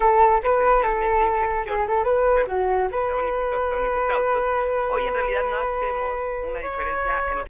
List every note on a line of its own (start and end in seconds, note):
0.00 0.41 A4
0.43 0.82 B4
0.82 1.65 A4
1.66 1.86 G#4
1.87 2.04 A4
2.04 2.45 B4
2.47 2.88 F#4
2.91 6.62 B4
6.62 7.44 C#5